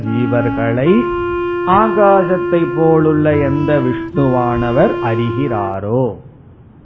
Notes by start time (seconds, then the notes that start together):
0.00 C#4
0.81 F4
3.28 E4
4.12 F4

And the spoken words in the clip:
ஜீவர்களை ஆகாசத்தை போலுள்ள எந்த விஷ்ணுவானவர் அறிகிறாரோ